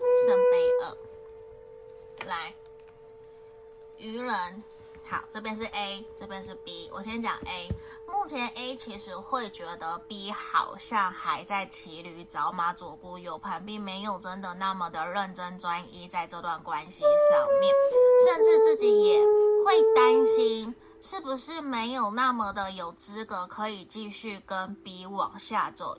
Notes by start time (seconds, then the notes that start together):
0.00 B4
0.88 A4
17.01 D5
17.45 C#5
17.91 B4
18.37 A4
18.78 G#4
19.68 A4